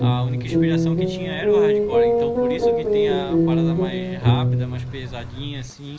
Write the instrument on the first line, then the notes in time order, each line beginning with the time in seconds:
tuba
0.00 B2
0.51 E3
0.96 F#3
1.41 G#3
1.91 A#3
2.34 B3
2.60 A#3
2.84 G#3
3.08 F#3
3.29 E3
3.75 F#3
4.23 B2